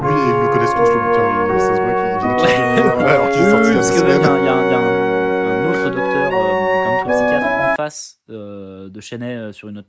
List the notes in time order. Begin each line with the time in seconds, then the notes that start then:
0.00 C#3 F4 G#4 C#5
0.75 A#3 A#4
1.48 F#3 F#4
2.21 B3 B4 D#5
2.61 A#4
2.97 C#4 G#4 F5
3.71 F#3 A#4 F#5
5.94 B4 G#5
6.29 F#4 C#5 A#5
7.05 B3 D5 G#5
7.41 C#4 E4 E5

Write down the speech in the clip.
Oui, et ils le connaissent tous, le bouquin. Ils- ça se voit qu'ils viennent tous Ouais, de le lire alors qu'il est Oui, sorti oui, il y a deux il y a, un- il y a un- il y a un, un autre docteur, euh, donc un autre psychiatre en face de Chenet sur une autre